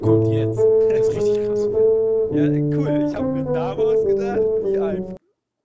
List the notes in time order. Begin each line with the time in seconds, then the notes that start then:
0.02 A2
0.56 A3
1.14 G#3
1.73 A3
2.31 D3
2.85 D4
3.18 C4
3.45 B3
3.76 A3
4.03 G3
4.33 A3
4.62 G3
4.90 F#3